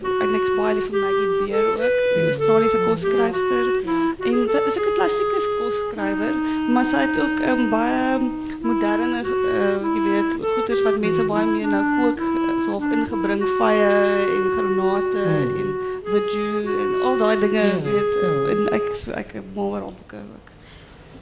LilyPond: \new Staff \with { instrumentName = "clarinet" } { \time 4/4 \tempo 4 = 101 fis'4. g'4 a'8 b'4 | a'4 g'8 fis'4 e'8 fis'16 gis'16 a'8 | gis'2 dis'2~ | dis'2~ dis'8 e'4 fis'8~ |
fis'8 e'4 a'8 g'8 fis'8 e'8 d'8~ | d'8 e'4 d'8 e'8 fis'4.~ | fis'2. gis'4 | fis'2 gis'2 | }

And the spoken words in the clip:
eintlik baie lief vir Maggie Beer ook, die Australiese kosskryfster. Ja. En sy is ook 'n klassieke kosskrywer, maar sy het ook um, baie moderne uh, jy weet goeders wat mense baie meer nou kook uh, so half ingebring, vye en granate en vaju en al daai dinge Ja, weet ja. en ek is- ek het mal oor boeke ook.